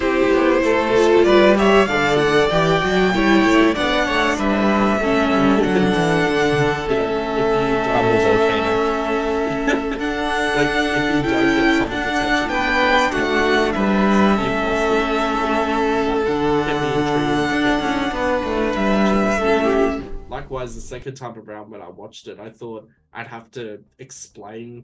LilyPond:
<<
  \new Staff \with { instrumentName = "violin" } { \time 4/4 \tempo 4 = 96 c''2 d''8 e''8 f''8 fis''8 | g''2 fis''4 e''4~ | e''4 fis''2 e''4~ | e''1 |
fis''2 g''4 fis''4 | g''4 fis''4 e''2~ | e''2 fis''2~ | fis''2 e''2 | }
  \new Staff \with { instrumentName = "violin" } { \time 4/4 g'4 a'4 b'8 cis''8 d''4~ | d''4 cis''4 d''8 cis''8 b'4 | a'1~ | a'1~ |
a'1 | b'4 fis'4 b'4 a'4~ | a'1~ | a'4 b'2 a'8 g'8 | }
  \new Staff \with { instrumentName = "viola" } { \time 4/4 e'4. f'4 g'8 a'4 | g'8 fis'8 e'4 d'2 | cis'4 d'2 cis'4~ | cis'1 |
d'2 e'4 d'4~ | d'2. cis'4~ | cis'2 d'2~ | d'2. cis'4 | }
  \new Staff \with { instrumentName = "cello" } { \time 4/4 c'8 b8 a4 g4 d4 | e8 fis8 g8 a8 b8 a8 g4 | a8 g8 fis8 e8 d4 a4~ | a1 |
d'2 cis'4 d'4 | b4 a4 g4 a4~ | a2 d2 | d'8 cis'8 b8 a8 g4 a4 | }
>>